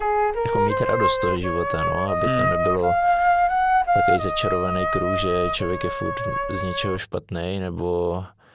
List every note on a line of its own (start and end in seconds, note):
0.00 0.32 G#4
0.35 0.68 A#4
0.68 1.38 C5
1.42 2.07 C#5
2.07 2.77 D#5
2.82 3.48 F5
3.48 3.83 F#5
3.86 4.17 F5
4.17 5.57 D#5
5.58 6.98 C#5